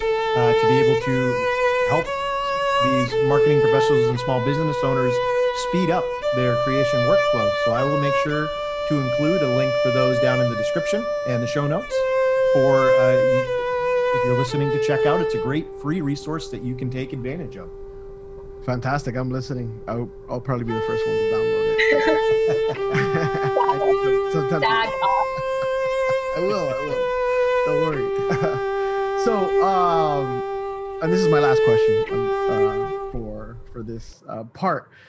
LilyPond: \new Staff \with { instrumentName = "violin" } { \time 4/4 \tempo 4 = 58 a'4 b'4 cis''4 a'4 | b'2 d''4. cis''8 | d''2.~ d''8 c''8~ | c''4 b'4 a'4 g'4~ |
g'1 | a'2 g'2 | c''2 b'4 g'4~ | g'2 a'4 g'4 | }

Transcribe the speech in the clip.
uh, to be able to help these marketing professionals and small business owners speed up their creation workflow. So I will make sure to include a link for those down in the description and the show notes for uh, if you're listening to check out. It's a great free resource that you can take advantage of. Fantastic. I'm listening. I'll, I'll, probably be the first one to download it. I need some, some I will. I will. Don't worry. so, um, and this is my last question uh, for for this uh, part,